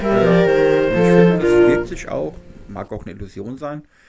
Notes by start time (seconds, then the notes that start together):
0.00 G3 G4 A#4 E5
0.21 F3 D5
0.45 D#3 C5
0.92 F3 F4 A4
1.29 D#4
1.38 A#2 D4 F4 A#4